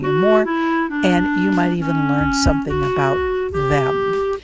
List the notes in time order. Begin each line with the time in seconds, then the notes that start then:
0.01 F#4
0.45 E4
0.89 D4
1.78 C#4
2.67 F#4
3.51 G4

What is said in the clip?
you more, and you might even learn something about them.